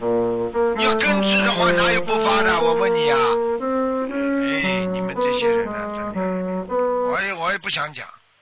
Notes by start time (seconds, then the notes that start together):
0.00 A#2
0.53 A#3
0.75 A3
1.04 G3
1.53 F3
2.05 A3
2.57 A#3
3.59 C4
4.08 C#4
4.62 F#3
5.14 B3
5.40 A#3
5.64 G#3
6.14 F#3
6.68 B3